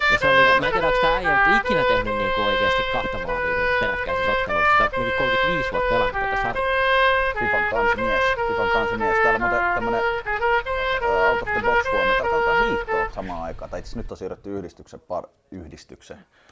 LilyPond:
\new Staff \with { instrumentName = "oboe" } { \time 4/4 \tempo 4 = 147 d''8 c''4 b'16 a'16 b'4 g'4 | b'4 c''2. | b'2 c''4 d''4 | c''2 b'4 g'4 |
c''2 gis'4 ais'8 c''8~ | c''8 ais'4. a'4 f'4 | ais'4 gis'8 ais'8 c''4 ais'4 | gis'8 ais'8 c''4 ais'4. a'8 | }